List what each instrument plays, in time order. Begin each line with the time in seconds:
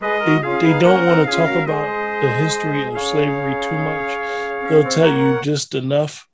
0.00 bassoon G#3, saxophone G#4, trumpet B4 D#5
0.19 saxophone F#4, trumpet A#4
0.41 bassoon C#4, saxophone F4, trumpet G#4 F5
0.62 bassoon B3, saxophone D#4
0.83 bassoon A#3, saxophone C#4, trumpet A#4 F#5
1.06 bassoon C4, saxophone D#4
1.24 bassoon C#4, saxophone F4, trumpet G#4 F5
1.45 saxophone F#4, trumpet A#4
1.65 bassoon G#3, saxophone G#4, trumpet C5 D#5
2.94 bassoon C#3, trumpet C#5 F5
4.60 bassoon C#4
4.83 bassoon C4
5.00 bassoon A#3, saxophone A#4, trumpet F#5